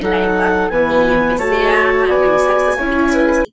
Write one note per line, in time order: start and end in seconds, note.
0.00 0.70 F#3
0.00 0.69 D#4
0.00 0.71 A4
0.00 0.69 F#5
0.69 1.37 E3
0.69 1.40 B3
0.69 1.38 B4
0.69 1.38 G#5
1.37 2.06 A3
1.37 2.77 F#4
1.37 2.07 C#5
1.37 2.07 A5
2.07 2.76 B3
2.07 2.76 D5
2.07 3.45 G#5
2.77 3.45 C#4
2.77 3.45 E4
2.77 3.11 C#5
3.13 3.45 B4